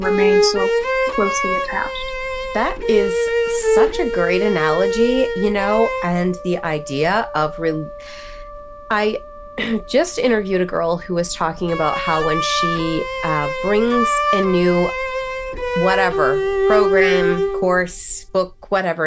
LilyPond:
\new Staff \with { instrumentName = "viola" } { \time 4/4 \tempo 4 = 108 gis'4 ais'8 c''8 cis''4 c''4~ | c''4 ais'4. a'8 ais'4~ | ais'2 c''4 d''4~ | d''1~ |
d''1~ | d''4 cis''4 d''4 c''4~ | c''4 d''4 c''2 | b'4 g'2. | }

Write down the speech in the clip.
remain so closely attached. That is such a great analogy, you know, and the idea of re- I just interviewed a girl who was talking about how when she uh, brings a new whatever program, course, book, whatever